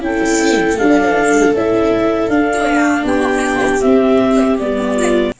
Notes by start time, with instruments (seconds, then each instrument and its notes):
0.00 tuba C#4, viola E4 A4, clarinet G5
0.78 viola D4, tuba D4, clarinet F5
1.51 tuba C#4, viola E4, clarinet E5
2.28 tuba D4, viola D4, clarinet F5
3.04 tuba B3, viola G4, clarinet G5
3.80 viola C4, tuba C4, clarinet E5
4.58 tuba G3, viola B3, clarinet D5
4.95 viola F4